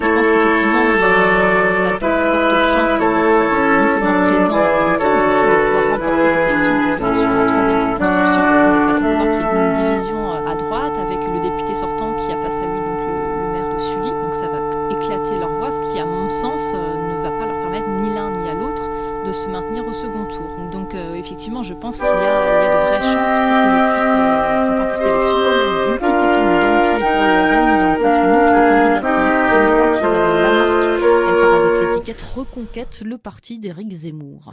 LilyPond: <<
  \new Staff \with { instrumentName = "flute" } { \time 4/4 \tempo 4 = 60 cis''4 d''4 e''4 cis''4 | d''4 cis''8 b'4. a'4 | d''4 e''4 fis''2~ | fis''1~ |
fis''1~ | fis''2 d''4 dis''4~ | dis''2 f''4 g''4 | f''4 dis''2 cis''4 | }
  \new Staff \with { instrumentName = "oboe" } { \time 4/4 a'2 b'4 a'4~ | a'8 gis'8 a'4 gis'4 e'4 | fis'4 a'2.~ | a'1~ |
a'1~ | a'2 g'2~ | g'4 c''4 ais'2~ | ais'8 gis'8 g'4 c''4 ais'4 | }
  \new Staff \with { instrumentName = "clarinet" } { \time 4/4 e'4 fis'4 e'2 | d'8 e'8 fis'4 e'8 d'8 cis'4 | d'4. cis'8 d'2~ | d'1~ |
d'1~ | d'2. c'4~ | c'4 g'4 f'4 dis'4 | d'4 dis'4 f'2 | }
  \new Staff \with { instrumentName = "bassoon" } { \time 4/4 a4 fis4 gis4 a8 cis'8 | fis8 e8 d4 e4 a,4 | fis8 d8 a4 d2~ | d1~ |
d1~ | d2 b4 c'4~ | c'2 d'4 dis'4 | ais4 c'8 ais8 a4 ais4 | }
>>